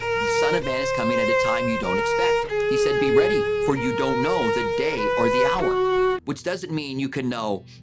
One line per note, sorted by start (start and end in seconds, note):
0.00 0.61 A#4
0.62 1.83 C5
1.83 2.45 A#4
2.49 3.73 G#4
3.75 4.96 A#4
4.96 5.58 B4
5.60 6.19 F#4